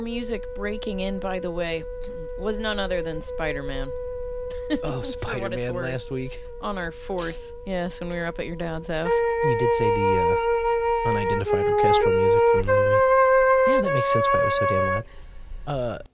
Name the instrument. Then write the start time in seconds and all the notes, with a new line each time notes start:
flute
0.00 B4
9.04 A#4
11.45 G#4
12.01 A#4
12.67 C5
13.83 C#5